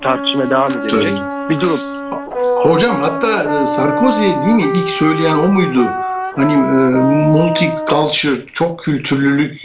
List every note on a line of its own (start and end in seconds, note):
0.00 2.31 C#4
2.32 2.86 B3
2.86 3.44 C#4
3.45 4.60 D4
4.60 5.75 G4
5.77 6.35 F#4
6.36 6.92 E4
6.92 8.08 D#4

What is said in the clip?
tartışmaya devam edilecek Tabii. bir durum. Hocam hatta e, Sarkozy değil mi ilk söyleyen o muydu? Hani e, multicultural, çok kültürlülük